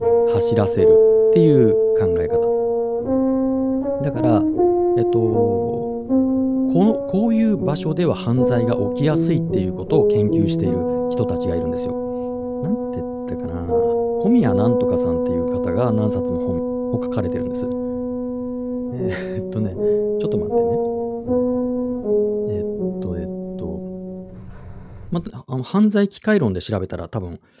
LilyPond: \new Staff \with { instrumentName = "tuba" } { \time 4/4 \tempo 4 = 79 ais4 a2 ais4 | c'4 cis'8 dis'8 f'4 ais4 | c'4 cis'4 fis4 b4 | e8 fis8 gis8 e8 b2~ |
b2 ais4 b4~ | b1~ | b4 fis4 gis4 ais4 | b4 gis4 fis2 | }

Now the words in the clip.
走らせるっていう考え方。だから、えっと、この、こういう場所では犯罪が起きやすいっていうことを研究している人たちがいるんですよ。なんて言ったかな。小宮なんとかさんっていう方が何冊も本を書かれてるんです。えー、っとね、ちょっと待ってね。えっと、えっと、まあの、犯罪機械論で調べたら多分